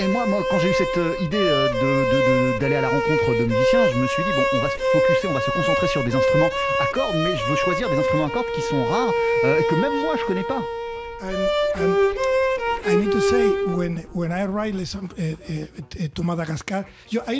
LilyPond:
\new Staff \with { instrumentName = "violin" } { \time 4/4 \tempo 4 = 138 c''2. d''4 | c''2 ais'2 | c''4 cis''2 c''4 | cis''2 c''4 cis''4 |
dis''4 cis''4 c''4 ais'4~ | ais'1~ | ais'2 d''4 g'4 | c''4 ais'8 gis'8 g'2 | }